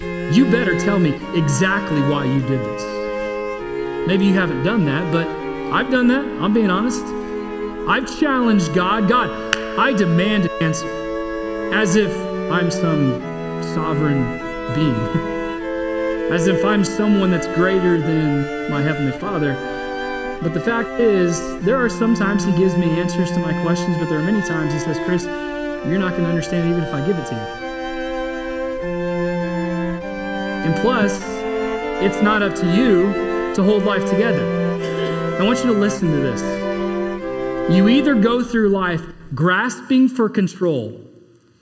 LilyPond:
<<
  \new Staff \with { instrumentName = "violin" } { \time 4/4 \tempo 4 = 50 c''4 cis''4 c''4 ais'4~ | ais'4 gis'2 cis''4~ | cis''2 d''4 e''4~ | e''4 c''8 b'8 e''4 f''4 |
g''4 e''4 a''2~ | a''2 g''2 | a''4 g''4 f''4 e''4 | d''4 e''4 d''4 c''4 | }
  \new Staff \with { instrumentName = "violin" } { \time 4/4 gis'4 ais'4 gis'2 | g'4 dis'4 e'2~ | e'4 a'2 gis'4 | b'4 a'2. |
g'2 c''2~ | c''4 d''2 c''4~ | c''4. b'8 a'4 g'8 a'8 | b'4 c''4 b'4 g'4 | }
  \new Staff \with { instrumentName = "viola" } { \time 4/4 f'4 dis'2 f'4 | dis'8 cis'8 b2 a4~ | a4 e'4 fis'4 b4 | e'2. d'4~ |
d'4 c'4 f'2~ | f'2. e'4 | f'8 e'8 d'4 c'8 d'8 e'8 f'8 | g'2 f'16 e'16 f'8 e'4 | }
  \new Staff \with { instrumentName = "cello" } { \time 4/4 f4 g4 gis4 cis4 | dis4 gis2 a4~ | a4. gis8 fis4 e4 | gis4 a4 cis'4 d'4 |
b4 c'4 f2 | f'8 e'8 d'8 c'8 ais4 c'4 | f4 g4 a8 b8 c'4 | g8 f8 e8 c8 g4 c4 | }
>>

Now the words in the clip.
You better tell me exactly why you did this. Maybe you haven't done that, but I've done that. I'm being honest. I've challenged God. God, I demand an answer as if I'm some sovereign being, as if I'm someone that's greater than my Heavenly Father. But the fact is, there are sometimes He gives me answers to my questions, but there are many times He says, Chris, you're not going to understand it even if I give it to you. And plus, it's not up to you to hold life together. I want you to listen to this. You either go through life grasping for control.